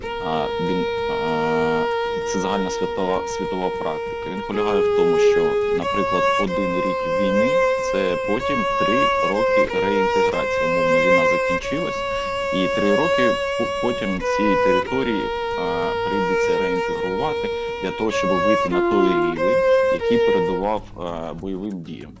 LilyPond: \new Staff \with { instrumentName = "violin" } { \time 4/4 \tempo 4 = 93 ais'1~ | ais'2. gis'4~ | gis'4 cis''4 c''2~ | c''4 cis''4. c''8 ais'4 |
c''2 cis''2~ | cis''2 b'4 ais'4~ | ais'1 | cis''4 f'4 c''4 ais'4 | }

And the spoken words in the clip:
Він це загальна світова світова практика. Він полягає в тому, що, наприклад, один рік війни це потім три роки реінтеграції. Умовно, війна закінчилась, і три роки потім ці території прийдеться реінтегрувати для того, щоб вийти на той рівень, який передував бойовим діям.